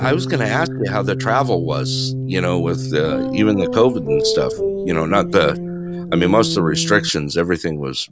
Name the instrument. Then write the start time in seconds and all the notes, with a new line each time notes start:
tuba
0.00 C3
3.06 C4
3.54 B3
4.05 A3
4.57 G3
5.09 F3
6.08 E3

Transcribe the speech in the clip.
I was gonna ask you how the travel was. You know, with uh, even the COVID and stuff. You know, not the. I mean, most of the restrictions, everything was.